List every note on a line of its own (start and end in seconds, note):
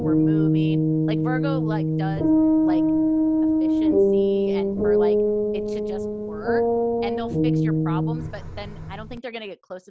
0.00 2.14 D#3
2.19 3.91 D#4
3.91 4.76 G3
4.78 6.45 G#3
6.45 7.31 A#3
7.31 8.16 D#3